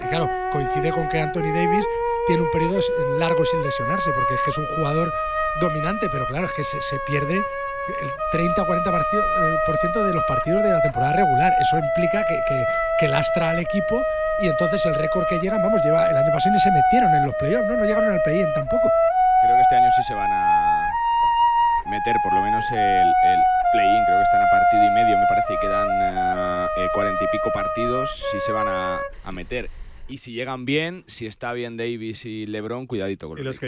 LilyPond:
\new Staff \with { instrumentName = "flute" } { \time 4/4 \tempo 4 = 66 fis'4. gis'8 ais'4 b'4 | cis''4 dis''2 cis''4~ | cis''4 dis''2~ dis''8 e''8 | fis''4 e''2 dis''4~ |
dis''4 e''4 fis''4 dis''4~ | dis''8 e''8 fis''4 gis''4 ais''4 | gis''4 fis''4 f''2 | dis''8 f''16 fis''16 dis''2 cis''4 | }